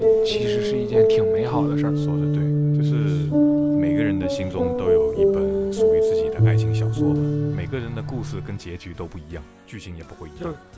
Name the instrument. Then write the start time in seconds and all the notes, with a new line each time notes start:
tuba
0.00 A3
0.29 G#3
0.91 A3
1.51 D3
3.31 D4
4.21 C#4
4.57 B3
4.84 A3
5.16 G3
5.76 A3
6.37 A2
6.95 D3